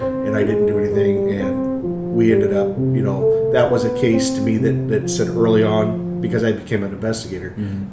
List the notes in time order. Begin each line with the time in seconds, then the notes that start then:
0.00 C4
0.46 G#3
0.91 G3
1.38 C4
1.82 F3
2.29 G3
2.76 C3
3.18 A3
3.67 B3
4.11 C4
4.58 C3
5.01 F3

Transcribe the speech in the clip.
and I didn't do anything, and we ended up, you know, that was a case to me that, that said early on, because I became an investigator, mm-hmm.